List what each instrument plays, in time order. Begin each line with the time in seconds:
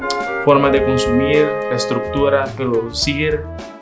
0.00 tuba C#4, trombone F4, horn G#4, trumpet F5
0.25 trombone G4, horn A#4
0.49 tuba G#3, trombone G#4, horn C5, trumpet D#5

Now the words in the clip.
formas de consumir, la estructura, producir,